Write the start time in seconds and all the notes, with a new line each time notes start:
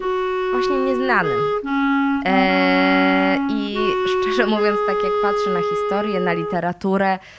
0.00 F#4
1.20 G#4
1.62 C#4
2.26 C4
2.47 C#4
3.72 F#4
4.52 G#4